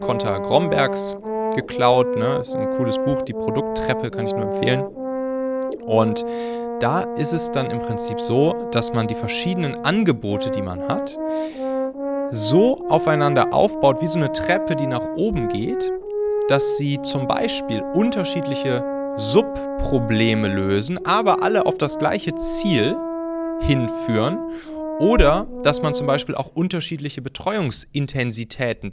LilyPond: \new Staff \with { instrumentName = "horn" } { \time 4/4 \tempo 4 = 73 g4. a8 b4 c'4 | a4 g4 c'4 ais4~ | ais1~ | ais8 c'8 cis'8 dis'8 c'8 cis'8 dis'8 f'8~ |
f'8 dis'2 f'8 fis'8 gis'8~ | gis'8 cis'2.~ cis'8~ | cis'4. fis'4 dis'8 e'4~ | e'2 dis'4 b4 | }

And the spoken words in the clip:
Konter Grombergs geklaut. Ne? Das ist ein cooles Buch, die Produkttreppe kann ich nur empfehlen. Und da ist es dann im Prinzip so, dass man die verschiedenen Angebote, die man hat, so aufeinander aufbaut, wie so eine Treppe, die nach oben geht, dass sie zum Beispiel unterschiedliche Subprobleme lösen, aber alle auf das gleiche Ziel hinführen. Oder dass man zum Beispiel auch unterschiedliche Betreuungsintensitäten